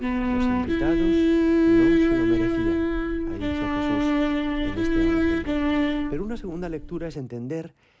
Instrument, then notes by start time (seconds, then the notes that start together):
viola
0.00 B3
0.68 E4
3.40 D4
4.76 E4
5.45 D4